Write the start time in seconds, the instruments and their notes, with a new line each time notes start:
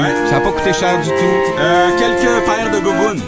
0.00 double bass D4, horn F4, saxophone A#4, clarinet G#5
0.51 horn D#4, double bass D#4, clarinet G5
0.78 horn F4, clarinet G#5
1.03 double bass E4, horn G4, saxophone C5, clarinet A#5
1.55 horn F4, double bass F4, clarinet A5
2.31 double bass E4
2.61 double bass D4, horn E4, saxophone E5
2.87 double bass C#4, clarinet G5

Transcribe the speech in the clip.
Ouais. Ça n'a pas coûté cher du tout. Euh, quelques paires de gougounes.